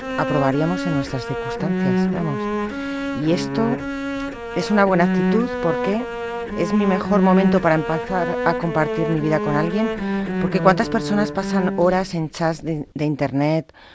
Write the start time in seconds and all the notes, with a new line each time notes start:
0.00 C4
0.52 C#4
1.08 A#3
1.59 F#3
2.18 G#3
2.70 C#4
3.26 C#3
3.79 C#4
4.32 A#3
4.89 F#3
5.40 B3
5.93 A#3
6.49 G#3
7.04 F#3
7.58 A#3
8.07 B3
8.63 A3
9.18 G#3
9.71 A3
9.99 G3
10.27 F#3
10.51 E3
10.82 D3
11.34 G3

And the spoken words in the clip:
aprobaríamos en nuestras circunstancias, vamos. Y esto es una buena actitud porque es mi mejor momento para empezar a compartir mi vida con alguien, porque cuántas personas pasan horas en chats de, internet